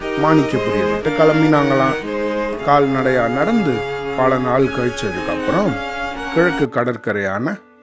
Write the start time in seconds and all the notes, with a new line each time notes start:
0.00 D#4 G4 A#4 D#5
0.51 G#3 G#4 C5
1.01 A#3 D4 A#4 F5
1.53 D#3 D#4 F#5
2.01 G#3 G#4 C5
2.57 C#3 C#4 F5
4.61 C#4 G#5
5.13 C4 D#4
5.39 F#5
5.62 C#4 F5
6.14 A#3 A#4 F#5